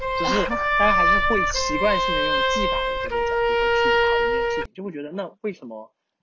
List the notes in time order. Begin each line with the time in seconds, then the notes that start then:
0.00 C5
0.49 D5
1.54 C5
3.10 A#4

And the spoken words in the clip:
只是 大家还是会习惯性的用技法的这个角度会去考虑这件事情，就会觉得那为什么